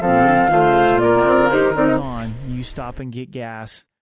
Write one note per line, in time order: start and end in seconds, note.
0.00 0.50 F3
0.00 0.49 C4
0.00 0.50 A4
0.00 0.99 F5
0.49 1.00 A3
0.49 1.49 F4
0.49 1.01 C5
0.99 1.26 A#3
0.99 2.01 A#4
0.99 1.48 D5
1.26 1.50 C4
1.49 1.76 D#4
1.49 1.73 G4
1.49 1.73 C5
1.73 2.00 C4
1.73 1.98 D#4
1.73 1.86 D5
1.86 1.98 D#5